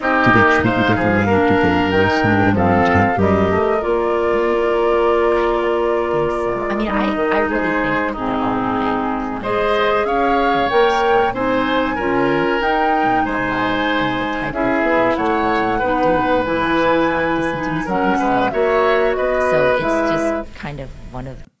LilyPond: <<
  \new Staff \with { instrumentName = "flute" } { \time 4/4 \tempo 4 = 94 dis''4 f''2 g''4 | f''4 dis''4 d''2~ | d''2~ d''8. dis''4 c''16~ | c''8. gis'2 dis''4 f''16~ |
f''8. g''4 gis''2 g''16~ | g''8. gis''2 e''4 fis''16~ | fis''4.~ fis''16 gis''2~ gis''16 | fis''4 e''4 dis''4 e''4 | }
  \new Staff \with { instrumentName = "oboe" } { \time 4/4 g'4 c''8 gis'8 ais'2 | a'4 ais'2.~ | ais'2.~ ais'8. gis'16~ | gis'8. dis'2 c''4 cis''16~ |
cis''4.~ cis''16 c''4 ais'4~ ais'16~ | ais'8. c''2 gis'4 cis''16~ | cis''8. b'2.~ b'16 | ais'8 b'8 cis''4 b'2 | }
  \new Staff \with { instrumentName = "clarinet" } { \time 4/4 dis'2 d'4 dis'8 d'8 | c'4 g'4 f'2~ | f'2~ f'8. dis'4~ dis'16~ | dis'8. c'2 gis'4~ gis'16~ |
gis'8. ais'4 dis'4 f'4 dis'16~ | dis'2~ dis'8. e'4~ e'16~ | e'8. dis'4 e'4.~ e'16 dis'8 | cis'4 fis'2 e'4 | }
  \new Staff \with { instrumentName = "bassoon" } { \time 4/4 c'8 ais8 gis8 f8 ais4 dis4 | f4 g8 a8 ais2~ | ais2~ ais16 gis8 g8 dis8 gis16~ | gis8. gis,2 gis4 cis'16~ |
cis'8. ais4 c'4 cis'4 dis'16~ | dis'8. gis2 cis'8 b8 a16~ | a8. b4 e2~ e16 | fis8 gis8 ais4 b4 gis4 | }
>>